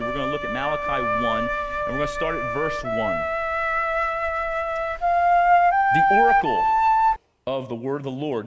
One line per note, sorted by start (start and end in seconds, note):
0.00 2.83 D5
2.83 4.97 E5
5.00 5.71 F5
5.71 6.42 G5
6.43 7.14 A5